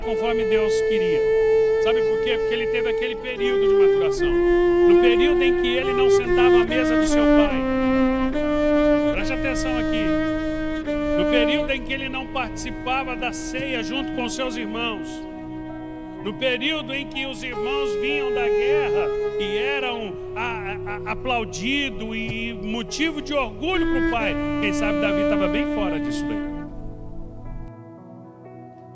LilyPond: \new Staff \with { instrumentName = "viola" } { \time 4/4 \tempo 4 = 72 a'1 | g'4 f'2 g'8 f'8 | dis'8 d'8 c'4 d'4 dis'4~ | dis'4 d'4 dis'2~ |
dis'1~ | dis'4 gis'2. | fis'1~ | fis'8 e'8 d'2. | }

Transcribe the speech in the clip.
conforme Deus queria. Sabe por quê? Porque ele teve aquele período de maturação. No período em que ele não sentava à mesa do seu pai. Preste atenção aqui. No período em que ele não participava da ceia junto com seus irmãos. No período em que os irmãos vinham da guerra e eram aplaudidos e motivo de orgulho para o pai. Quem sabe Davi estava bem fora disso daí. A